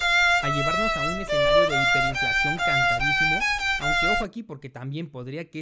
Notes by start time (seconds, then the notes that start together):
0.00 F5
0.42 E5
1.28 D5
1.69 F5
2.14 G5
2.58 F5
2.99 G5
3.40 G#5
3.59 G5
3.81 F5